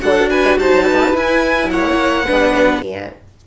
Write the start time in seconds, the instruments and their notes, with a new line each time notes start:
0.00 cello D4, viola F#4, violin A4 F#5
0.29 violin B4 G#5
0.58 cello D#4, violin C5 A5
0.84 violin B4
1.11 viola E4, cello E4, violin G#5
1.70 cello A#3, violin C#5 F#5
2.25 cello B3, viola D4, violin B4